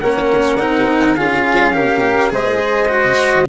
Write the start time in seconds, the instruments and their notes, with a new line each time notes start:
0.00 bassoon A#3, cello C#4, flute A#4, trumpet F#5
0.59 bassoon C4, cello D#4
1.15 bassoon C#4, cello F4, flute G#4, trumpet F5
1.73 cello G4, flute A#4
2.29 bassoon G#3, cello G#4, flute C5, trumpet D#5
2.88 cello F#4